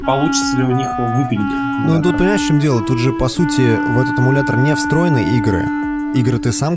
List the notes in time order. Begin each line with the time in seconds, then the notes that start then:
0.01 C#4
0.68 B3
1.33 C#4
1.98 D4
2.68 E4
3.33 D4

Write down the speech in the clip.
получится ли у них выпилить? Ну, тут понимаешь, в чем дело? Тут же, по сути, в этот эмулятор не встроены игры. Игры ты сам